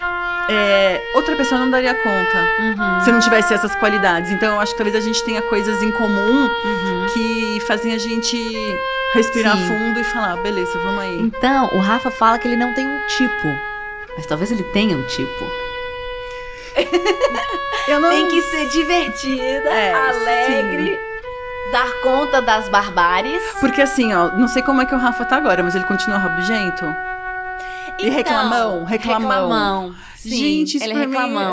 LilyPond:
\new Staff \with { instrumentName = "oboe" } { \time 4/4 \tempo 4 = 65 f'4 ais'4 a'4 f'4 | g'8 gis'8 ais'2.~ | ais'4~ ais'16 c''4 gis'4 ais'8.~ | ais'16 c''4 gis'2 b'8.~ |
b'2~ b'16 cis''4.~ cis''16~ | cis''4 a'2 b'4~ | b'4 a'8 g'8 fis'2~ | fis'1 | }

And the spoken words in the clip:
É, outra pessoa não daria conta uhum. se não tivesse essas qualidades. Então, eu acho que talvez a gente tenha coisas em comum uhum. que fazem a gente respirar Sim. fundo e falar, beleza, vamos aí. Então, o Rafa fala que ele não tem um tipo, mas talvez ele tenha um tipo. Não... Tem que ser divertida, é, alegre. Sim. Dar conta das barbáries. Porque assim, ó, não sei como é que o Rafa tá agora, mas ele continua rabugento? Então, e reclamão, reclamão. reclamão. Sim, Gente, isso ele é reclamão.